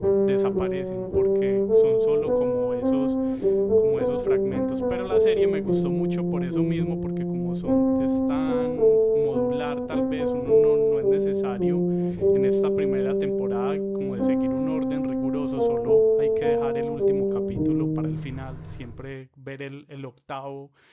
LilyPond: \new Staff \with { instrumentName = "tuba" } { \time 4/4 \tempo 4 = 106 g4 fis4 g4 a4 | b4 c'4 g8 a8 b8 g8 | c'8 b8 a8 g8 f4. e8 | f4. c'4. b8 a8~ |
a8 b4 c'8 b8 a4 g8~ | g8 f4 g2~ g8~ | g4 c'2~ c'8 ais8 | a4 ais4 g4 dis4 | }